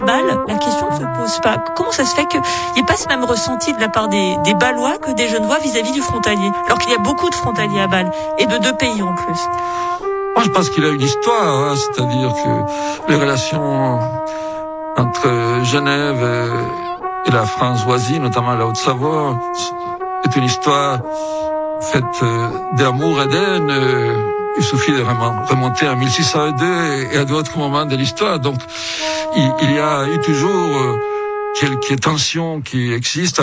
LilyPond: \new Staff \with { instrumentName = "trombone" } { \time 4/4 \tempo 4 = 60 c'8 d'8 e'4 f'4 e'4 | d'4 dis'4 f'2 | dis'4 f'4 g'4 gis'4 | d'4 dis'2 f'4 |
dis'8 f'8 fis'2 f'4 | fis'4 dis'4 f'8 fis'8 gis'4~ | gis'4 fis'2 e'4~ | e'4 dis'4 gis'2 | }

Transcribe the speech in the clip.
Bâle, la question ne se pose pas. Comment ça se fait qu'il n'y ait pas ce même ressenti de la part des, des Balois que des Genevois vis-à-vis du frontalier, alors qu'il y a beaucoup de frontaliers à Bâle et de deux pays en plus. Moi, je pense qu'il a une histoire, hein, c'est-à-dire que les relations entre Genève et la France voisine, notamment la Haute-Savoie, est une histoire faite euh, d'amour et d'haine. Euh, il suffit de remonter à 1602 et à d'autres moments de l'histoire. Donc, il y a eu toujours euh, quelques tensions qui existent,